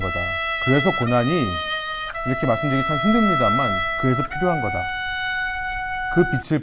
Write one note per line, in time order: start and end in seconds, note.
0.00 1.05 E5
1.05 2.12 D#5
2.13 4.28 E5
4.30 6.43 F#5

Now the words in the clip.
거다. 그래서 고난이 이렇게 말씀드리기 참 힘듭니다만 그래서 필요한 거다. 그 빛을